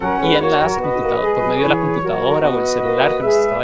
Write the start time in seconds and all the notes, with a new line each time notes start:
0.00 F#3 C#4 A#4 F#5
0.19 G#3 B4
0.39 A#3 F#4 C#5
0.60 F#3 A#4
0.77 B3 B4 D#5
1.02 A#3
1.20 G#3 G#4
1.41 F#3
1.57 C#5
1.64 E3
2.01 F#3 F#4 A#4
2.41 B3 B4 D#5
2.84 A#3
3.21 G#3 G#4 E5